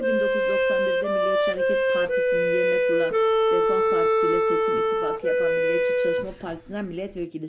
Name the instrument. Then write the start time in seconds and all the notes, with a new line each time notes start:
clarinet
0.00 C5
1.03 D5
1.56 C5
2.08 B4
3.11 A4
5.21 B4